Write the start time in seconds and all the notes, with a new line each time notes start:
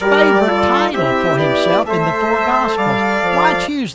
0.00 G3 G4 A#4 D5
0.46 F4 A4
0.92 C4 E4 G4 E5
1.36 B3 D5
1.83 A3 A4 C5 E5
2.77 G3 D5 F5
3.22 F3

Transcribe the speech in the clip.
favorite title for himself in the four Gospels. Why choose